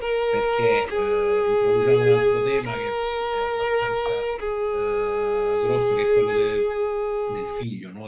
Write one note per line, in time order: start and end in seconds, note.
0.00 0.87 A#4
0.90 2.64 G#4
2.64 4.38 A#4
4.39 7.63 G#4